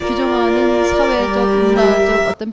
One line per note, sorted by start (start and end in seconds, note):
0.00 1.17 A#3
0.00 1.16 F4
0.00 2.34 A#4
0.00 1.75 D5
1.17 2.34 G3
1.17 2.34 G4
1.75 2.34 E5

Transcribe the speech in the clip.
규정하는 사회적 문화적 어떤